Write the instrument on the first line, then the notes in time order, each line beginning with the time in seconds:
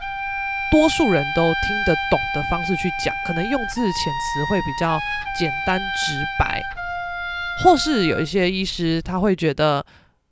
oboe
0.00 G5
3.75 A#5
4.88 G#5
5.25 G5
6.76 F5